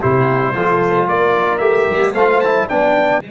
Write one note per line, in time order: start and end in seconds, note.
0.00 0.54 C3
0.00 0.55 E4
0.00 0.54 G4
0.00 1.08 C5
0.54 1.08 F3
0.54 1.59 F4
0.54 1.08 A4
1.08 1.59 A#3
1.08 2.12 A#4
1.08 1.58 D5
1.58 1.86 A3
1.58 2.13 G4
1.58 2.11 E5
1.90 2.13 G3
2.12 2.67 A3
2.12 2.44 F4
2.12 2.66 C5
2.12 2.40 F5
2.40 2.68 E4
2.40 2.67 A5
2.68 3.21 B3
2.68 3.21 D4
2.68 3.21 D5
2.68 3.21 G5